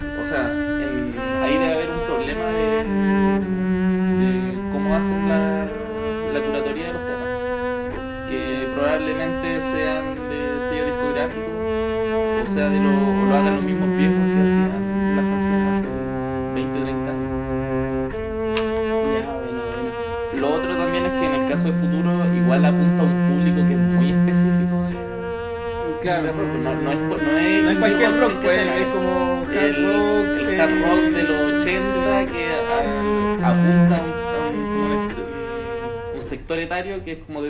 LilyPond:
\new Staff \with { instrumentName = "cello" } { \time 4/4 \tempo 4 = 53 d'4 c'8 ais8 a8 g8 fis4 | g4 a4 b4 c'4~ | c'4 b4 a4 g4 | fis4 g4 c2 |
a4 ais4 c'4 f4~ | f2 ais4 dis4 | dis'8 d'8 c'4 d'4 dis'8 d'8 | c'8 ais8 gis8 f8 ais8 gis8 ais4 | }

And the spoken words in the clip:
o sea, en, ahí debe haber un problema de, de cómo hacen la, la curatoría de los temas. Que probablemente sean de sello discográfico o sea, de lo, o lo hagan los mismos viejos que hacían las canciones hace 20, 30 años. Ya, buena, buena. Lo otro también es que en el caso de Futuro igual apunta a un público que es muy específico de, Claro. de rock. No, no es, no es, No es cualquier rock, que pues, es como hard el, rock, El hard eh, rock de los 80 sí. que al- apunta a un, a un- como un sector etario que es como de